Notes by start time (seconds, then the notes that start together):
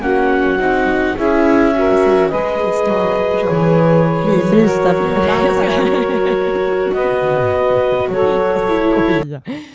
0.00 A#3 C#4 F#4 F#5
0.57 C4 D#4
1.16 C#4 E4 G#4 E5
1.74 F#4 A#4
2.29 G#3 G#4 B4 D#5
2.88 F#3
3.47 E3 C#5
4.62 F#3 F#4 A#4
6.92 B3 B4 D#5
8.08 F#3 A4 C#5
8.68 E4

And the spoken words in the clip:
du är den här fri, eh, vad säger man, fristående personen. Frilysta. Frilansaren. jag skojar.